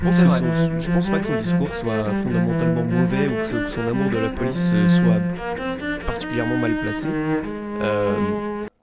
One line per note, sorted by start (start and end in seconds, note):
0.01 0.41 F3
0.41 0.83 E3
0.86 1.04 F3
1.04 1.23 G3
1.23 1.44 A3
1.44 1.65 F3
1.66 1.84 A#3
1.84 2.05 A3
2.06 2.27 G3
2.30 2.47 F3
2.47 2.89 E3
2.90 3.09 F3
3.09 3.29 G3
3.29 3.50 A3
3.51 3.71 D4
3.75 3.92 A#3
3.92 4.12 G3
4.14 4.34 C4
4.35 4.53 C3
4.53 5.36 F3
5.36 5.57 A#3
5.58 5.78 C4
5.79 6.00 D4
6.01 6.21 A#3
6.21 7.02 D#4
7.02 7.43 D#3
7.44 8.68 G#3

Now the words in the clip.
pense, que je pense pas que son discours soit fondamentalement mauvais ou que, son amour de la police euh, soit particulièrement mal placé. Euh,